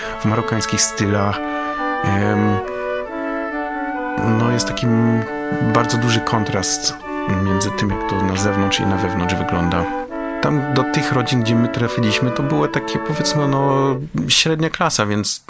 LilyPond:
<<
  \new Staff \with { instrumentName = "flute" } { \time 4/4 \tempo 4 = 137 e''2. fis''4 | g''4 fis''4 d''4 e''4 | fis''2 e''2 | fis''1 |
a''4 ais''8 b''8 a''4 g''4~ | g''4 fis''4 g''4 e''4 | fis''2 e''4 d''4~ | d''4 cis''4 d''4 b'4 | }
  \new Staff \with { instrumentName = "oboe" } { \time 4/4 cis''2. d''4~ | d''4 cis''4 b'4 a'4~ | a'4 b'2 a'4~ | a'1 |
d''2 cis''4 d''4 | a'2 b'4 a'4~ | a'2. b'4~ | b'4 a'2. | }
  \new Staff \with { instrumentName = "clarinet" } { \time 4/4 a'1 | d'8 e'8 fis'2 e'4 | d'2. cis'4 | d'1 |
fis'4 g'8 fis'8 e'4 d'4 | e'4 d'2 e'4 | d'2 e'4 fis'4 | e'2 d'8 e'8 fis'4 | }
  \new Staff \with { instrumentName = "bassoon" } { \time 4/4 a2. d'4 | b4 ais4 b4 cis'4 | d'8 cis'8 b8 a8 g4 a4 | d1 |
d'4 g4 a4 b4 | cis'4 d'4 b4 cis'4 | d'2 cis'4 b8 a8 | gis4 a4 fis4 d4 | }
>>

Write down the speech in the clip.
w marokańskich stylach no jest taki bardzo duży kontrast między tym, jak to na zewnątrz i na wewnątrz wygląda. Tam do tych rodzin, gdzie my trafiliśmy, to było takie powiedzmy no średnia klasa, więc